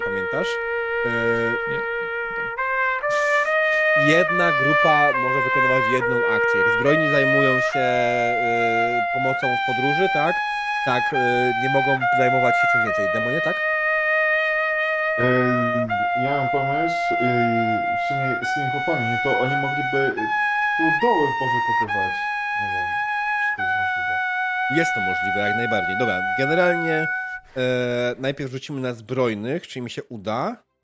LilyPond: \new Staff \with { instrumentName = "trumpet" } { \time 4/4 \tempo 4 = 70 ais'2. c''8 d''8 | dis''4 d''4 c''4 ais'4 | dis''4 f''2 g''4 | gis''4 g''4 f''4 dis''4~ |
dis''2~ dis''8 f''4.~ | f''4. fis''2 gis''8~ | gis''8 ais''4 gis''2 fis''8~ | fis''1 | }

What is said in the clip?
pamiętasz. E, Nie, nie pamiętam. jedna grupa może wykonywać jedną akcję. Jak zbrojni zajmują się y, pomocą w podróży, tak? Tak, y, nie mogą zajmować się czymś więcej. Demonie, tak? Ja mam pomysł, w sumie z tymi chłopami, nie, to oni mogliby tu doły powykopywać. Nie wiem, czy to jest możliwe. Jest to możliwe, jak najbardziej. Dobra, generalnie e, najpierw rzucimy na zbrojnych, czy mi się uda.